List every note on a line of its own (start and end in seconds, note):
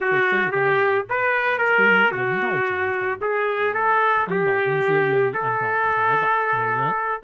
0.00 0.51 F#4
0.51 1.05 G4
1.09 1.58 B4
1.58 2.11 A#4
2.11 3.19 F#4
3.21 3.74 G#4
3.74 4.27 A4
4.30 5.33 G4
5.33 7.21 A4